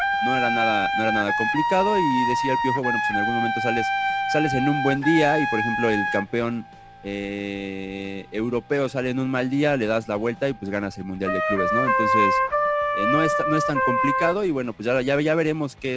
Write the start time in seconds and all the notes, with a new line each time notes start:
0.00 G5
1.26 G#5
1.55 A#5
2.82 G#5
3.12 G5
5.01 G#5
6.25 G5
11.25 D#5
11.56 D5
11.86 C5
12.51 D5
13.74 C5